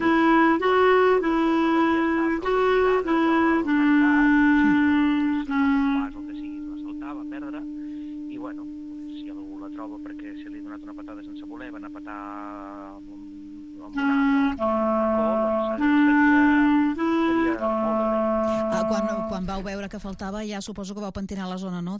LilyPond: \new Staff \with { instrumentName = "clarinet" } { \time 4/4 \tempo 4 = 99 e'4 fis'4 e'2 | fis'4 e'4 d'2~ | d'4 cis'4 d'2~ | d'1~ |
d'1~ | d'2. cis'4 | a2 d'2 | e'4 a2. | }